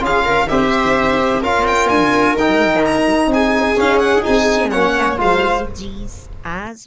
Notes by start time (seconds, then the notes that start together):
0.00 C#4 F4 G#4 F5
0.24 A#4
0.48 C4 G4 C5 E5
1.40 C#4 F4 A#4 F5
1.66 G5
1.88 D4 G#5
2.34 D#4 G5
2.85 A#5
3.26 C4 G#4
3.33 G#5
3.75 C#4 F5
3.99 F#5
4.22 C4 D#4 G#5
4.70 A#3 C#4 C#5 F#5
5.17 G#3 F4 C5 F5